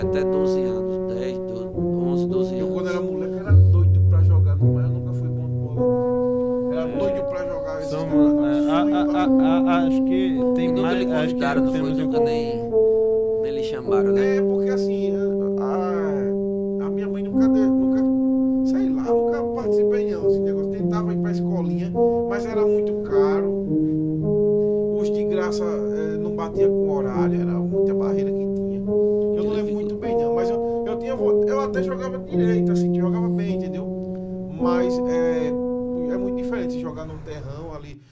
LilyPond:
\new Staff \with { instrumentName = "tuba" } { \time 4/4 \tempo 4 = 52 fis4. f8 fis4 fis,4 | b,4 b4 cis'4 d'4 | c'4 b4 c'8 ais8 a4 | g2. c'4~ |
c'8 ais8 gis8 g8 f4 ais8 gis8 | g8 dis8 gis2 g8 f8 | g4 gis4 ais4 gis8 fis8 | f4 fis4 b2 | }